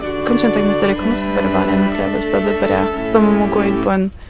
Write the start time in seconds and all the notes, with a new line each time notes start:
0.00 D3 D4 F#4 D5
0.95 G3 B4 E5
1.93 A3 A4
2.92 A2 C#4
3.43 G4